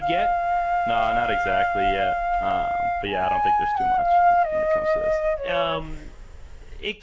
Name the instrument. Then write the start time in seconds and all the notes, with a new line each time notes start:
flute
0.00 F5
3.06 G#5
3.76 F#5
3.98 F5
4.44 D#5
5.37 C#5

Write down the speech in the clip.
get? No, not exactly yet. Um, but yeah, I don't think there's too much when it comes to this. Um, it